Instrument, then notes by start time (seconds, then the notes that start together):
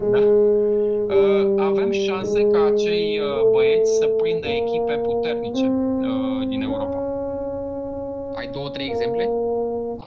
tuba
0.00 G#3
1.09 G3
2.22 G#3
3.31 A3
4.44 A#3
5.53 C4
6.67 C#4
8.88 A#3